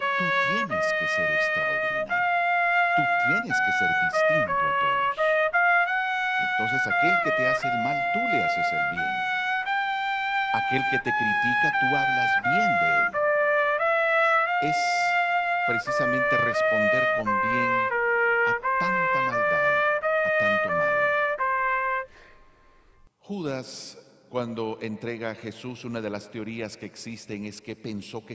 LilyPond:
\new Staff \with { instrumentName = "trumpet" } { \time 4/4 \tempo 4 = 87 cis''4 dis''2 f''4~ | f''4 fis''4 dis''8 cis''4 dis''8 | f''8 fis''4. f''8 dis''8 f''4~ | f''4 fis''4 g''2 |
gis''4 g''4 f''4 d''4 | e''4 f''2 d''4 | dis''4 c''4 ais'4 c''4 | d''4 dis''4 d''4 c''4 | }